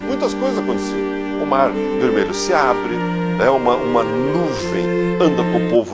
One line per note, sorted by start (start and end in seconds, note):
0.00 2.88 G3
0.00 1.70 A#3
0.00 2.29 D4
0.00 1.73 G4
1.70 2.28 C4
1.70 2.29 A4
2.29 3.47 D4
2.29 2.87 G4
2.29 3.44 A#4
2.88 3.43 F3
2.88 4.62 A#4
3.43 4.58 D#3
3.43 4.59 G4
3.43 5.75 C5
4.59 5.75 F3
4.59 5.16 F4
4.59 5.75 A4
5.19 5.75 D#4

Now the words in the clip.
Muitas coisas aconteciam. o mar vermelho se abre, é uma, uma nuvem anda com o povo